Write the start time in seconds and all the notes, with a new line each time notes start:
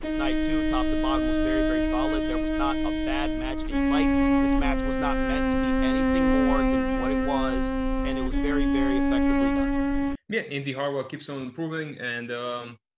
0.03 D#4
3.70 C#4
4.62 C4
8.31 C#4